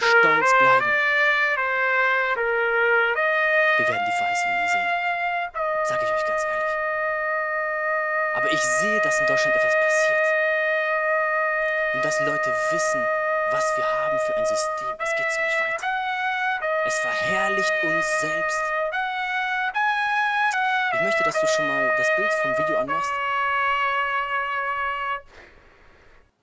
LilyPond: \new Staff \with { instrumentName = "trumpet" } { \time 4/4 \tempo 4 = 76 ais'8 c''8 d''4 c''4 ais'4 | dis''4 f''2 dis''4~ | dis''1~ | dis''1~ |
dis''2. e''4 | fis''4 dis''2. | fis''4 gis''4 fis''8 e''8 dis''4~ | dis''4 cis''2. | }